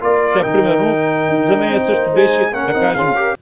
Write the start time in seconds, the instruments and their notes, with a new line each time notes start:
0.00 tuba A#3, trombone F4, horn A#4, trumpet D5
0.42 tuba D#3, trombone D#4, trumpet G5
1.28 tuba D#4
1.48 tuba D4
1.68 tuba C4, horn C5
1.91 tuba A#3
2.11 tuba G#3, trumpet G#5
2.50 tuba A#3, trombone C#4, horn A#4, trumpet F#5
2.73 tuba C4, trombone D#4
2.94 tuba C#4, trombone F4, horn G#4, trumpet F5
3.15 trombone G4, horn A#4